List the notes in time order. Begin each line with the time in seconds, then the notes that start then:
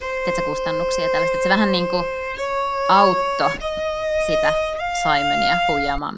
0.01 C5
2.37 C#5
3.61 D#5
4.78 F5